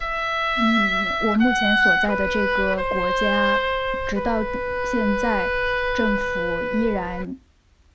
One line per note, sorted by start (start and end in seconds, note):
0.00 1.38 E5
1.39 2.08 F#5
2.08 2.76 B4
2.76 4.14 C5
4.15 7.25 B4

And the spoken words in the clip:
嗯，我目前所在的这个国家，直到现在，政府依然